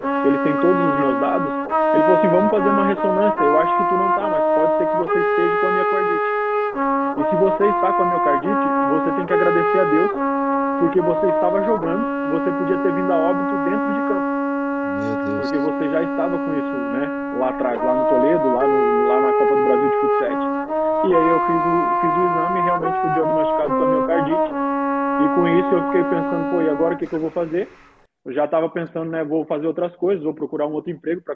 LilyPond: \new Staff \with { instrumentName = "trombone" } { \time 4/4 \tempo 4 = 71 cis'2 dis'4 cis'8 dis'8 | f'4 dis'4 gis'2 | cis'8 dis'8 f'4 cis'4 gis'4 | cis'4 dis'4 cis'2~ |
cis'1~ | cis'4 dis'4 gis'2 | cis'8 dis'8 f'2 fis'8 dis'8 | c'8 cis'16 dis'16 cis'2. | }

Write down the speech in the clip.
ele tem todos os meus dados, ele falou assim: vamos fazer uma ressonância. Eu acho que tu não tá, mas pode ser que você esteja com a miocardite. E se você está com a miocardite, você tem que agradecer a Deus, porque você estava jogando, você podia ter vindo a óbito dentro de campo. Meu Deus. Porque você já estava com isso, né? Lá atrás, lá no Toledo, lá, no, lá na Copa do Brasil de Futsal. E aí eu fiz o, fiz o exame e realmente fui diagnosticado com a miocardite. E com isso eu fiquei pensando, pô, e agora o que, que eu vou fazer? eu já estava pensando, né, vou fazer outras coisas, vou procurar um outro emprego para